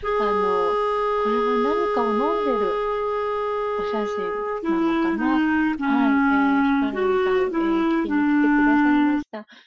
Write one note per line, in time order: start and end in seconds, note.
0.03 4.63 G#4
4.63 5.17 E4
5.17 5.74 D#4
5.78 6.92 C#4
6.92 7.50 F#4
7.50 8.07 E4
8.07 9.23 D4